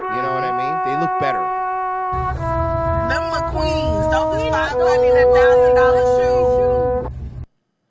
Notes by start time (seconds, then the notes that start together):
0.00 F#4
2.35 E4
3.53 D#4
4.69 B3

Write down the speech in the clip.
You know what mm-hmm. I mean? They look better. Them McQueen's. Those is five hundred and thousand dollar shoes.